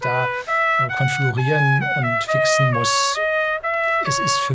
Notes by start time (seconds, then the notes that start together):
0.01 B4
0.47 E5
0.88 F#5
1.36 G#5
1.80 F#5
2.03 E5
2.27 D#5
2.72 C#5
3.14 D#5
3.62 E5
4.05 C#5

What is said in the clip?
da äh, konfigurieren und fixen muss. Es ist für